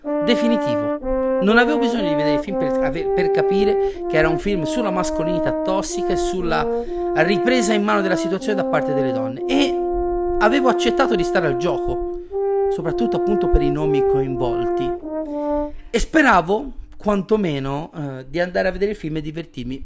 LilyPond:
\new Staff \with { instrumentName = "horn" } { \time 4/4 \tempo 4 = 122 d'2 c'4 ais4 | d'4 c'4 g'2 | f'4 dis'2. | f'4 ais4 f'2 |
e'4 c'2 f'4~ | f'1~ | f'4 g'4 f'2 | g'4 f'4. dis'8 d'4 | }